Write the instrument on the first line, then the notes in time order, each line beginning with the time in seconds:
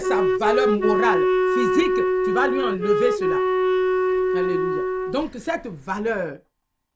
clarinet
0.00 F#4
0.39 G#4
0.78 F#4
2.78 G#4
3.18 F#4